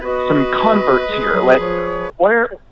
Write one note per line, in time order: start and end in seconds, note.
0.00 1.06 B3
0.00 1.06 F#4
0.00 2.10 B4
0.00 1.59 D#5
1.08 1.32 G#3
1.08 2.10 G#4
1.32 1.58 F#3
1.58 2.10 F3
1.58 2.10 C#5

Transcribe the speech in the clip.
some converts here. Like, where,